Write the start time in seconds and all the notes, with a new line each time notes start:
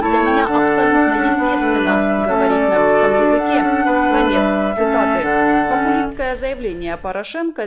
0.00 A3 E4 C#5 A5
0.24 G5
0.44 D3 D4 A4 F#5
0.92 D4
1.15 C#4
1.37 B3 B4
1.59 A3
1.83 G3 E5
2.28 A3 C#4 A4
2.49 D5
2.71 D3 F#4
3.17 D4
3.37 D4 F#5
3.62 C#4
3.85 B3 B4
4.08 A3
4.31 G3 E5
4.76 A3 C#4 A4
5.20 D3 D4 F#5
5.67 C#4